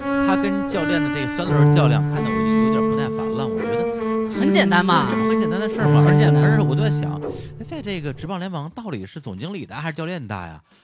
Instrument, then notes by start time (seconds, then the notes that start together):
double bass
0.00 C#4
0.74 D4
1.48 D3
2.16 A3
3.63 A#3
3.99 A3
4.33 G3
5.07 A3
5.79 D3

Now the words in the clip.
他跟教练的这个三轮较量，看得我就有点不耐烦了。我觉得就是很简单嘛这不很简单的事儿吗？很简单而且而且我都在想，哎在这个职棒联盟，到底是总经理大还是教练大呀？